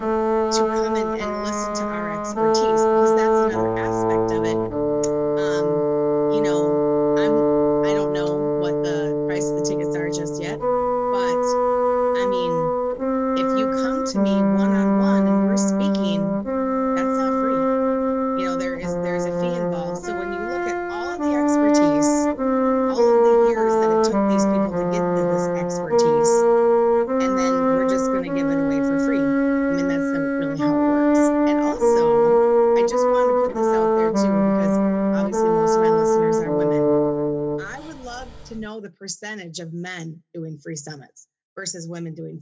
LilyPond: \new Staff \with { instrumentName = "bassoon" } { \time 4/4 \tempo 4 = 51 a4 gis4 a4 a,4 | d1~ | d4 b2 c'4 | g2 c'2 |
f4 f'4 d'4 c'8 ais8 | a8 g8 f4 ais4 c'4 | cis'2 d'4 ais4 | b8 a8 g4 a4 d4 | }